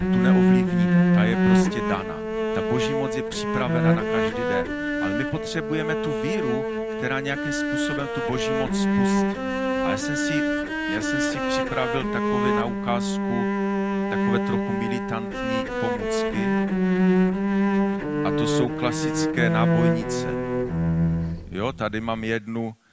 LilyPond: \new Staff \with { instrumentName = "cello" } { \time 4/4 \tempo 4 = 90 fis4 f4 fis8 gis8 a4~ | a4 gis8 e8 a8 b8 d'4 | a2. d'4 | ais8 a8 g4 c'4 d'4 |
dis'8 d'8 c'8 ais8 gis4 g4~ | g2. c'8 b8 | a8 g8 fis4 g4 d4 | dis4 e4 b,4 e,4 | }